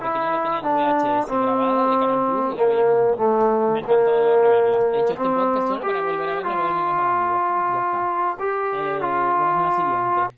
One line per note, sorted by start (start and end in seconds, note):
0.00 0.63 E4
0.63 1.27 D4
1.28 2.55 C4
2.55 3.17 A#3
3.17 3.81 A3
3.86 5.15 A#3
5.15 5.80 C4
5.82 6.43 G4
6.43 8.37 F4
8.39 9.01 G4
9.01 10.30 F4